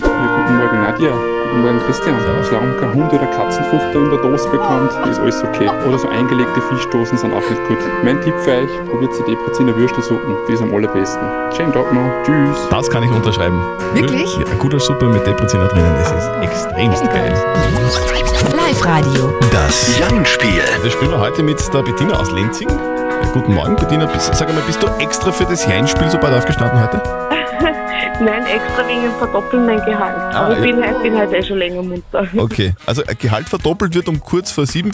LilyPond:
<<
  \new Staff \with { instrumentName = "flute" } { \time 4/4 \tempo 4 = 61 ais'8 c''8 d''4 dis''4 f''4 | d''4 dis''4 cis''4 c''4~ | c''4 cis''2 dis''4~ | dis''4 cis''2 dis''4 |
e''4 fis''8 e''8 dis''4 cis''4 | dis''4 cis''2 b'4 | gis'4 cis''4 e''4 dis''4~ | dis''4 cis''2 b'4 | }
  \new Staff \with { instrumentName = "oboe" } { \time 4/4 f'4 ais'2 c''4~ | c''8 ais'4 a'8 ais'4 a'4~ | a'4 ais'2 fis'4 | gis'4 ais'2 b'4~ |
b'4 cis''4. b'8 ais'8 cis''8 | b'2 ais'4 fis'4 | e'2 fis'2 | gis'2 fis'2 | }
  \new Staff \with { instrumentName = "clarinet" } { \time 4/4 d'8 dis'8 f'4 g'4 f'4~ | f'4 dis'4 f'2~ | f'2. dis'4 | f'2 fis'2 |
gis'4 fis'2.~ | fis'4 gis'4 fis'8 e'8 dis'4 | b4 a8 b8 cis'4 b4~ | b2 ais4 dis'4 | }
  \new Staff \with { instrumentName = "bassoon" } { \time 4/4 ais,4 ais8 a8 g4 a4 | ais4 c'4 cis'8 dis'8 f'4 | f4 ais2 b4~ | b4 ais4 fis4 b4 |
ais8 gis8 ais4 b4 fis8 ais8 | b4 e4 fis4 b,4 | e4 a4 ais4 b4 | gis4 e4 fis4 b,4 | }
>>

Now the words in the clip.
Ja, guten Morgen Nadja, guten Morgen Christian. Servus. Solange man kein Hund oder Katzenfutter in der Dose bekommt, ist alles okay. Oder so eingelegte Fischdosen sind auch nicht gut. Mein Tipp für euch, probiert die Depreziner Würstelsuppen, die ist am allerbesten. Schönen Tag noch, tschüss. Das kann ich unterschreiben. Wirklich? Ja, guter Suppe mit Depreziner drinnen, das ist kenn extremst geil. Live-Radio. Das Jein-Spiel. Das spielen wir heute mit der Bettina aus Lenzing. Äh, guten Morgen, Bettina. Sag einmal, bist du extra für das Jein-Spiel so bald aufgestanden heute? Nein, extra wegen dem Verdoppeln mein Gehalt. Ah, Aber ich ja. bin, halt, bin halt eh schon länger munter. Okay, also äh, Gehalt verdoppelt wird um kurz vor sieben.